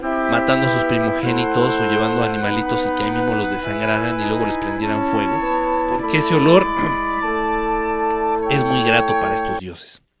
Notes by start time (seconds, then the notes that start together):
0.00 C4 E4 G4 E5
0.60 B3
1.22 A3 C5 F#5
2.40 B3 D#4 B4
3.60 E4 G#5
4.19 D#4
4.80 C#4 C#5 A5
5.39 B3
5.98 A3 D5 B5
6.62 G#3
7.21 A3 A5
8.41 C#5 G5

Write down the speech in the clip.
matando a sus primogénitos o llevando animalitos y que ahí mismo los desangraran y luego les prendieran fuego, porque ese olor es muy grato para estos dioses.